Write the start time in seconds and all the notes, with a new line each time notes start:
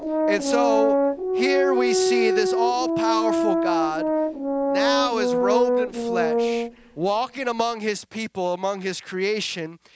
0.00 D#4
0.37 C#4
1.17 F#4
2.75 E4
3.92 D#4
4.33 C#4
5.10 B3
5.93 A#3